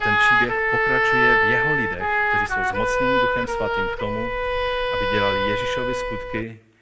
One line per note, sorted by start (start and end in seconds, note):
0.00 0.47 G#4
0.47 1.96 A4
1.99 2.49 G#4
2.49 2.73 F#4
2.73 3.47 B4
3.47 3.96 A#4
3.98 6.43 B4